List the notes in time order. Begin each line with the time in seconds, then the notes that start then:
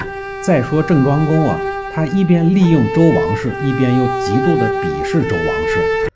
0.00 G4
2.64 A4
3.47 G4
5.20 A4